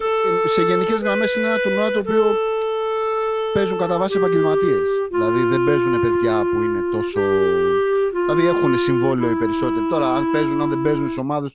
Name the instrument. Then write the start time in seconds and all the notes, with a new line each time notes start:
clarinet
0.00 A4
1.01 B4
2.04 A4
4.09 G4
5.10 F4
7.12 G4
8.12 F4
9.18 E4